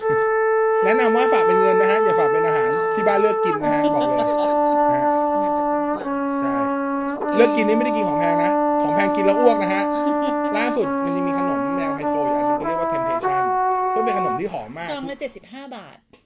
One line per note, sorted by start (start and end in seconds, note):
0.00 3.59 A4
3.59 5.99 D4
6.01 7.21 C#4
7.22 10.80 D4
10.80 12.00 C#4
12.00 12.60 D4
12.63 13.22 E4
13.22 14.42 F#4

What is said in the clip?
แนะนำว่าฝากเป็นเงินนะฮะ อย่าฝากเป็นอาหารที่บ้านเลือกกินนะฮะ บอกเลยนะฮะเงินจะคุ้มกว่าใช่คุณเลือกกินนี่ไม่ได้กินของแพงนะของแพงกินแล้วอ้วกนะฮะ ล่าสุดมันจะมีขนมแมวไฮโซอยู่อันหนึงก็เรียกว่า Temptation ซึ่งเป็นขนมที่หอมมากซองละ75บาท